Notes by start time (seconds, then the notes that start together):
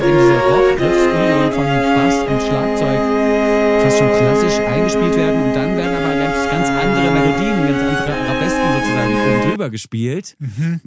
0.00 A#3 F4 A#4 C#5
0.39 F#4
0.78 C4 F4 G#4 D#5
1.14 D#4
1.51 C#4 F5
2.25 G#3 C4 D#5
5.81 C#4 F5
6.59 C#3
7.33 C#4
7.72 F#5
8.10 C4 D#4 G#5
8.82 G#3 C5